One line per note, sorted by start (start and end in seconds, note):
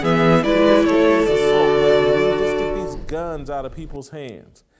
0.00 0.44 E3
0.00 0.43 B3
0.00 0.42 G#4
0.00 0.43 E5
0.43 0.84 G#3
0.43 1.27 E4
0.43 0.85 B4
0.43 0.84 D5
0.84 1.26 A3
0.84 2.95 A4
0.84 1.26 C#5
1.26 2.96 D3
1.26 2.96 F#4
1.26 2.94 D5